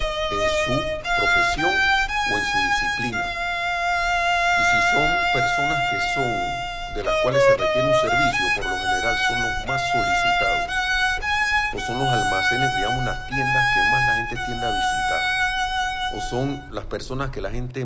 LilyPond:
\new Staff \with { instrumentName = "violin" } { \time 4/4 \tempo 4 = 115 dis''2 f''4 g''4 | gis''2 f''2~ | f''1~ | f''4. dis''8 cis''8 dis''4 f''8 |
gis''8 fis''2 f''4.~ | f''8 fis''4 gis''4 fis''4.~ | fis''4. gis''2 fis''8~ | fis''1 | }